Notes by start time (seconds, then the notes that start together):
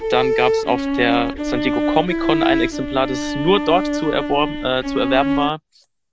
0.00 A4
0.65 C#4
1.37 D4
2.07 E4
2.71 D4
4.82 C#4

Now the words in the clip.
Dann gab es auf der San Diego Comic Con ein Exemplar, das nur dort zu, erworben, äh, zu erwerben war.